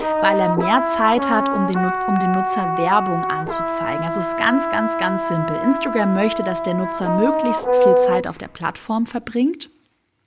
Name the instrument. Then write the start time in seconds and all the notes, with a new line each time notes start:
trombone
0.00 D#4
0.59 E4
1.16 C#4
1.74 F#4
3.49 E4
7.04 D#4
7.64 B3